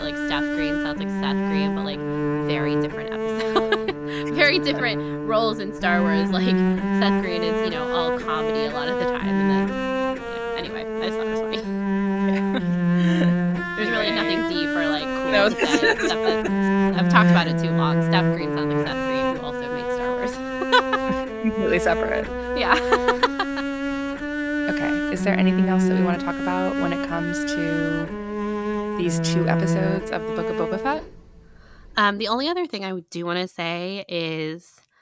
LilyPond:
\new Staff \with { instrumentName = "cello" } { \time 4/4 \tempo 4 = 62 d'4 g4 d4 a4 | d2 g8 fis8 g8 a8 | b8 a8 b8 g8 c'8 ais8 a4 | g4 f4 f'8 e'8 d'8 c'8 |
ais8 a8 g8 f8 e4 d8 c'8 | b4 c'4 a4 b4 | cis'4 d'4 fis4 cis'4 | d'4 gis4 e4 a4 | }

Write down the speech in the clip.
Like Steph Green sounds like Seth Green, but like very different episode, very different roles in Star Wars. Like Seth Green is you know all comedy a lot of the time, and then yeah. Anyway, I just thought it was funny. yeah. There's really Anyway. nothing deep or like cool No. to say except that I've talked about it too long. Steph Green sounds like Seth Green, who also made Star Wars. completely separate. yeah. Okay. Is there anything else that we want to talk about when it comes to these two episodes of the Book of Boba Fett? Um, the only other thing I do want to say is